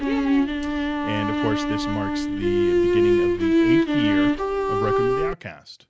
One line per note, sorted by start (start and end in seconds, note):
0.00 0.47 C#4
0.47 2.41 D4
2.41 3.38 F4
3.39 3.86 E4
3.86 4.35 D4
4.38 5.33 G4